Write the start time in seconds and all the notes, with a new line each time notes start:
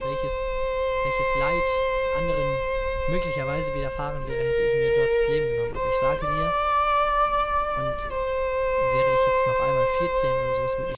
0.00 C5
4.29 A#4
5.74 C5
6.21 D5
8.10 C5